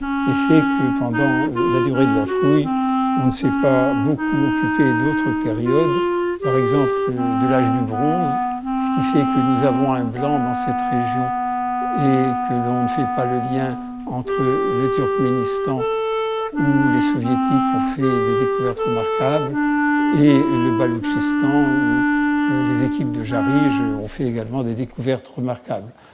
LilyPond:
\new Staff \with { instrumentName = "clarinet" } { \time 4/4 \tempo 4 = 80 cis'4. dis'8 f'8 cis'8 fis'8 c'8~ | c'8 cis'4 dis'2 f'8~ | f'8 g'4 c'4 b4 c'8~ | c'4. b2~ b8~ |
b2. g'4~ | g'4 a'4 d'4 c'4 | g'4 a'4 d'4 e'4 | d'2. cis'4 | }